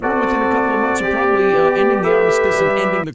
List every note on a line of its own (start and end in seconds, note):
0.01 1.52 C4
0.01 1.02 F#4
0.01 1.03 A4
0.01 2.03 D5
1.02 3.04 G4
1.02 2.03 G4
1.52 2.02 B3
2.02 2.53 A3
2.02 3.04 B4
2.02 3.04 E5
2.54 3.04 G3